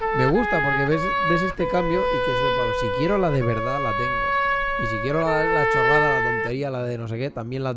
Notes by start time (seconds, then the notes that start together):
0.00 A4
0.34 G#4
0.90 C#5
1.58 B4
3.40 C#5
5.25 A4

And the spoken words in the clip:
Me gusta porque ves, ves este cambio y que es del palo. Si quiero la de verdad, la tengo. Y si quiero la, la chorrada, la tontería, la de no sé qué, también la